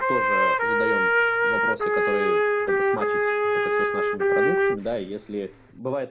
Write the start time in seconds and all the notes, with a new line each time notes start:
0.00 C5
0.59 A#4
1.80 G#4
2.67 G4
2.99 G#4
4.19 G4